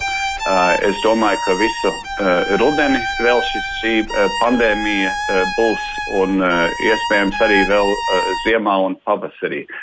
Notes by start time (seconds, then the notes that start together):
0.00 G5
0.39 A5
0.82 A#5
2.04 G5
4.08 A#5
4.46 G#5
6.50 A#5
7.31 G#5
7.70 A#5